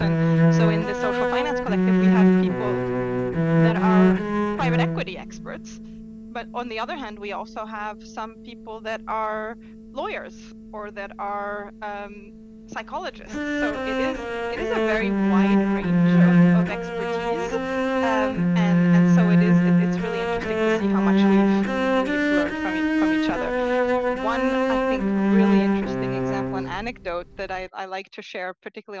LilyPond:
\new Staff \with { instrumentName = "cello" } { \time 4/4 \tempo 4 = 72 e4 b4 fis4 b,4 | e8 fis8 gis8 e8 a2~ | a1~ | a1 |
d'8 c'8 ais8 a8 g4 f4 | ais4 c'4 f2 | ais8 a8 g4 c'8 d'8 dis'4 | b4 c'4 g4 c4 | }